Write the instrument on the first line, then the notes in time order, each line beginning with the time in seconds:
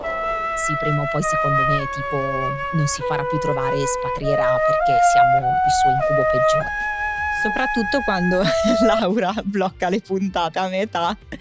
flute
0.02 E5
1.21 D#5
1.78 C#5
2.99 B4
4.22 D#5
4.79 F5
5.40 F#5
6.00 D#5
6.60 G#5
8.42 E5